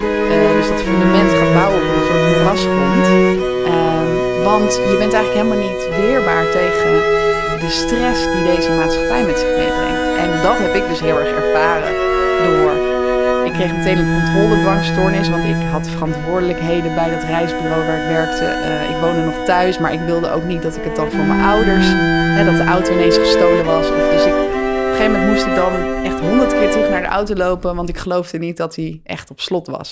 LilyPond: <<
  \new Staff \with { instrumentName = "violin" } { \time 4/4 \tempo 4 = 71 b'4 cis''4 dis''4 cis''4 | dis''2. e''4~ | e''4 gis''2 fis''4~ | fis''4 dis''4 e''4 dis''4 |
gis''2. fis''4~ | fis''1~ | fis''4 g''2 c''4 | d''4 e''2 d''4 | }
  \new Staff \with { instrumentName = "violin" } { \time 4/4 gis'4 ais'4 b'4 ais'4 | b'1 | gis'4 b'2.~ | b'2 cis''4 b'4~ |
b'1~ | b'1~ | b'2. a'4 | g'1 | }
  \new Staff \with { instrumentName = "viola" } { \time 4/4 dis'4 e'4 fis'2~ | fis'2. gis'4~ | gis'4 e'2 dis'4~ | dis'4 gis'4 fis'2 |
e'2. dis'4~ | dis'1~ | dis'4 e'2. | d'4 c'2 d'4 | }
  \new Staff \with { instrumentName = "cello" } { \time 4/4 gis4 fis8 e8 dis8 e8 fis4 | b,2. e4~ | e2. b4~ | b2 ais4 b4 |
e2. b4~ | b1~ | b8 a8 g8 fis8 e4 a4 | b4 c'2 b4 | }
>>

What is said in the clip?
uh, dus dat fundament gaat bouwen op een soort moerasgrond. Um, want je bent eigenlijk helemaal niet weerbaar tegen de stress die deze maatschappij met zich meebrengt. En dat heb ik dus heel erg ervaren door. Ik kreeg meteen een controledwangstoornis, want ik had verantwoordelijkheden bij dat reisbureau waar ik werkte. Uh, ik woonde nog thuis, maar ik wilde ook niet dat ik het dan voor mijn ouders, hè, dat de auto ineens gestolen was. Of dus ik, een gegeven moment moest ik dan echt honderd keer terug naar de auto lopen, want ik geloofde niet dat hij echt op slot was.